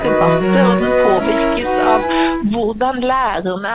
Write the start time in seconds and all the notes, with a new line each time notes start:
0.00 D#3 F#4 B4 D#5
0.21 E3
0.39 F#3 A#4 C#5
0.78 B3 B4 D#5
1.17 C#4 E4 A#4 E5
1.60 D#4 F#4 B4 F#5
1.99 E4 G#5